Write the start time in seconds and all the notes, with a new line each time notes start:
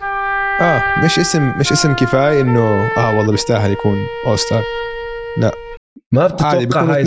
0.00 G4
1.64 F4
2.45 A4
3.31 A#4